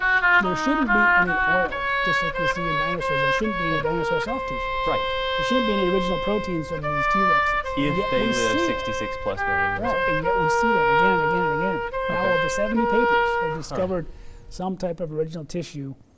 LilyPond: \new Staff \with { instrumentName = "oboe" } { \time 4/4 \tempo 4 = 141 fis'8 f'8 dis'4 f'4 fis'4 | cis''4. c''8 cis''4 c''4 | cis''4 ais'4 c''2~ | c''1 |
d''2 c''2~ | c''2 g'4 c''4 | ais'1 | c''2 ais'2 | }